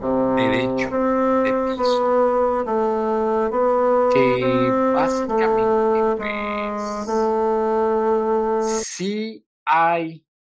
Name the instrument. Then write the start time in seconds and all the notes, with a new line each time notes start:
bassoon
0.00 C3
0.90 C4
1.76 B3
2.65 A3
3.50 B3
4.40 C4
5.27 A3
6.18 G#3
7.06 A3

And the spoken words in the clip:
derecho de piso, que básicamente, pues, sí hay